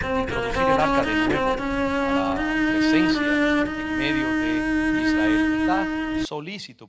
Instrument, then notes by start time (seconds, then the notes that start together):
cello
0.02 C4
0.29 A#3
0.54 C4
0.80 C#4
1.03 D#4
1.33 C4
1.58 C#4
2.36 D#4
3.14 D4
3.65 D#4